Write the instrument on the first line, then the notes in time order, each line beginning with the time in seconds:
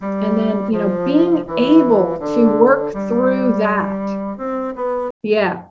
bassoon
0.00 G3
0.72 F3
1.47 E3
2.19 D3
2.93 G3
4.37 C4
4.75 B3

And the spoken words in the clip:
And then you know being able to work through that yeah